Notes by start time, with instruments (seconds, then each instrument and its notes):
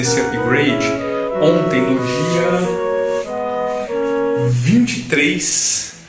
0.00 bassoon A#3, clarinet C#4 F#5, horn A#4
0.31 bassoon B3, clarinet D#4
0.65 bassoon C#4, clarinet E4 E5, horn G#4
0.97 clarinet G#4 D#5, horn B4
1.29 bassoon F#3, clarinet F#4 E5
1.65 horn A#4
1.94 bassoon B3, horn B4, clarinet D#5
2.60 bassoon A#3, clarinet C#5, horn C#5
3.24 bassoon G#3, clarinet B3 D#5, horn B4
3.86 bassoon A#3, clarinet C#4 C#5, horn A#4